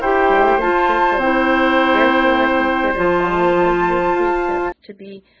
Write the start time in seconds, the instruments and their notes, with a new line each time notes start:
0.00 bassoon E4, clarinet G4, oboe C5, flute G5
0.60 bassoon F4, clarinet F4, flute A5
1.17 bassoon C4, clarinet E4, flute G5
2.95 bassoon F3, clarinet F4, flute A5
4.13 bassoon F4